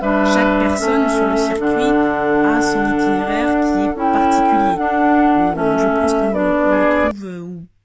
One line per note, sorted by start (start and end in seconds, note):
0.00 0.79 G3
0.00 0.77 D4
0.00 0.79 B4
0.00 1.58 E5
0.77 1.58 A3
0.77 1.56 C#4
0.77 6.70 A4
1.57 3.17 D3
1.57 3.94 D4
1.57 3.97 F#5
3.18 3.95 D4
3.95 4.74 C#4
3.95 4.75 E4
3.95 4.76 G5
4.76 5.53 D4
4.76 5.55 D4
4.76 5.55 F#5
5.53 6.31 A3
5.53 6.32 C#4
5.53 6.34 E5
6.31 7.10 B3
6.31 7.11 D4
6.31 7.11 D5
6.70 7.09 G#4